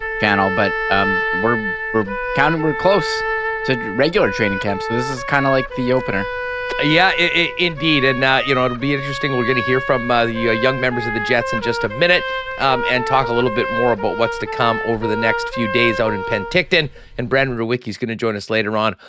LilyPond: \new Staff \with { instrumentName = "oboe" } { \time 4/4 \tempo 4 = 116 a'1 | b'4 a'2. | b'4 a'4 cis''4 b'4~ | b'2. cis''4 |
dis''4 cis''2. | c''4 gis'4 c''8 ais'8 c''4~ | c''8 ais'8 a'8 ais'8 c''4 ais'4 | a'4 ais'4 c''4 ais'4 | }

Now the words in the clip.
channel, but um, we're we're counting. We're close to regular training camp, so this is kind of like the opener. Yeah, it, it, indeed, and uh, you know it'll be interesting. We're going to hear from uh, the uh, young members of the Jets in just a minute, um, and talk a little bit more about what's to come over the next few days out in Penticton. And Brandon Rewucki is going to join us later on.